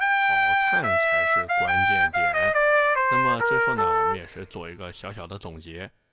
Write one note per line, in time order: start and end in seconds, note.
0.00 0.82 G5
0.82 1.45 E5
1.48 1.67 F5
1.67 2.09 G5
2.13 2.33 F5
2.33 2.53 D#5
2.53 2.95 D5
2.95 3.37 C5
3.39 3.77 A#4
3.77 4.19 A4